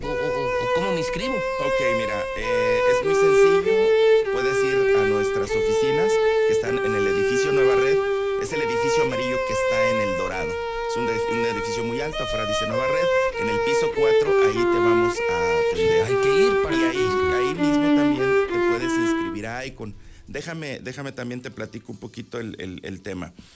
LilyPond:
\new Staff \with { instrumentName = "violin" } { \time 4/4 \tempo 4 = 99 b'2 c''2 | b'4 g'4 a'4 g'4~ | g'4 a'2 g'4~ | g'2 ais'4 c''4~ |
c''4 ais'2. | dis''4 c''4 ais'4 a'8 g'8 | f'4 ais'4 a'8 g'4 e'8 | fis'4 d'4 g'8 f'8 e'4 | }